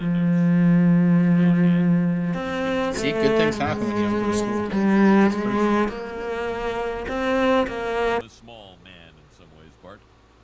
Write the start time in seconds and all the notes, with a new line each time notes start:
0.00 F3
2.34 C4
2.97 A3
3.52 G#3
4.72 G3
5.30 G#3
5.88 A#3
7.07 C4
7.67 A#3